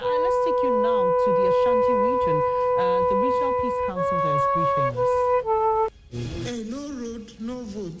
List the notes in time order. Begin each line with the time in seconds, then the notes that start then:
0.00 B4
3.93 C#5
4.94 B4
5.42 A4